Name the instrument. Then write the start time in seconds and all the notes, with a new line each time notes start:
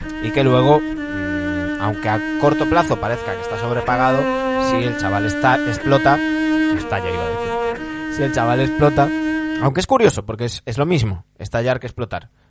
cello
0.02 D#4
0.96 D4
1.93 D#4
2.90 A#3
3.87 C4
4.82 D4
5.80 D#4
6.79 A#3
7.76 D#4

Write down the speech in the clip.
y que luego, mm, aunque a corto plazo parezca que está sobrepagado, si el chaval está, explota, estalla iba a decir, si el chaval explota, aunque es curioso porque es, es lo mismo, estallar que explotar.